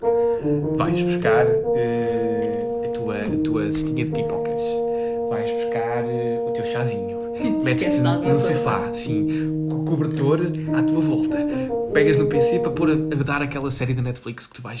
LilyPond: \new Staff \with { instrumentName = "tuba" } { \time 4/4 \tempo 4 = 146 ais4 d8 dis8 f4 a4 | ais1 | dis2 ais2~ | ais1~ |
ais2 dis'4 d'4 | ais2 dis2~ | dis2 dis'4. d'8 | c'8 ais8 gis4 ais4 dis4 | }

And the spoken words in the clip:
Vais buscar eh, a, tua, a tua cestinha de pipocas. Vais buscar eh, o teu chazinho. Metes-te no coisa. sofá, sim, com o cobertor à tua volta. Pegas no PC para pôr a, a dar aquela série da Netflix que tu vais